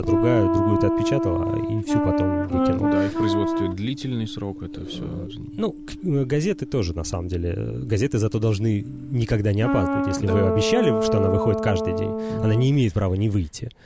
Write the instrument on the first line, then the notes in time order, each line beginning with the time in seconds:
saxophone
0.00 E4
1.84 D4
2.49 C4
2.79 D4
3.11 E4
3.73 D4
9.58 C#4
10.19 A3